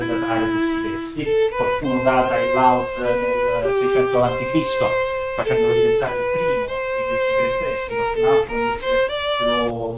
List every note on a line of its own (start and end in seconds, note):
0.00 1.20 E4
1.24 1.51 A4
1.51 1.82 B4
1.83 3.03 C5
3.03 3.62 B4
3.62 4.23 G4
4.25 5.44 C5
5.44 6.04 A4
6.06 6.67 B4
6.67 7.88 C5
7.88 8.15 A#4
8.15 8.45 A4
8.48 8.78 A#4
8.81 9.08 C5
9.08 9.69 D5